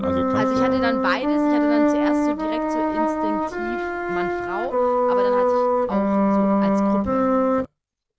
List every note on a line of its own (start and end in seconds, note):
0.00 1.18 C4
1.21 2.36 D4
2.36 3.51 D#4
3.51 4.68 F4
4.70 5.87 B3
5.88 7.04 G3
7.04 7.63 C4